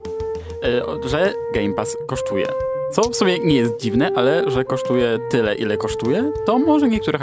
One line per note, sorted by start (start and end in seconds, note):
0.00 0.42 A4
0.45 2.11 A#4
2.11 2.96 C5
2.97 3.81 A#4
3.81 4.65 G4
4.65 5.06 C5
5.06 5.48 A#4
5.49 7.18 A4